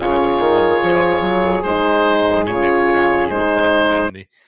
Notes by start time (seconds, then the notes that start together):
0.00 C#3 F4 G#4 C#5
0.39 D#3
0.83 F3
1.21 F#3
1.62 G#3 D#4 C5
2.46 C#3 F4 C#5
3.29 G#3 D#4 C5